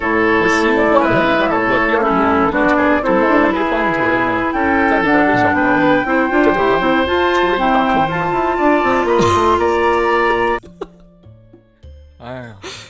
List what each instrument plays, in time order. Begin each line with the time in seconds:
0.00 bassoon A2, clarinet E4, oboe A4, flute C#5
0.50 bassoon A3
0.75 flute D5
0.99 bassoon G#3, oboe B4, flute E5
1.49 bassoon A3, oboe A4, flute C#5
2.01 clarinet C#4, oboe E4, flute A4
2.50 bassoon B3, clarinet D4, oboe F#4, flute D5
2.76 oboe G#4
3.02 bassoon C4, clarinet E4, oboe A4, flute C5
3.28 bassoon D4
3.51 bassoon E4, oboe G#4, flute B4
4.52 bassoon C#4, oboe A4, flute G5
5.04 bassoon D4, clarinet D4, flute F#5
5.53 bassoon B3, oboe B4, flute G5
6.05 bassoon C4, clarinet E4, oboe C5
6.29 bassoon D4, clarinet F4
6.55 bassoon E4, clarinet G4
6.79 bassoon C4, clarinet E4
7.06 clarinet F4, bassoon F4, flute A5
7.55 clarinet C4, bassoon E4, flute G5
8.08 bassoon F4, clarinet F4, flute A5
8.32 bassoon E4
8.57 bassoon D4, oboe D5
8.83 bassoon C4
9.04 bassoon A#3, oboe D#5, flute B5
9.21 flute C6
9.34 bassoon A3
9.58 bassoon A#3, oboe D5, flute A#5